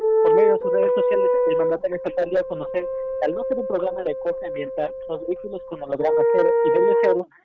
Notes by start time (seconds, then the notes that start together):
0.00 A4
0.61 B4
1.80 C5
5.99 A#4